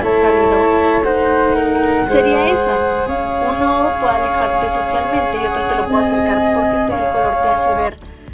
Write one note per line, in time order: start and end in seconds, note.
0.00 2.04 A3
0.00 1.02 E4
0.00 1.04 C#5
0.00 1.03 A5
1.03 2.06 D#4
1.03 1.55 C5
1.03 3.06 F#5
1.55 2.06 A#4
2.07 3.07 G#3
2.07 7.88 G#4
2.07 3.07 C5
3.07 5.87 C#4
3.07 5.87 C#5
3.07 5.35 F5
5.35 5.85 F#5
5.86 6.89 C4
5.86 6.90 D#5
5.86 6.88 G#5
6.89 7.88 C#4
6.89 7.88 C#5
6.89 7.88 F5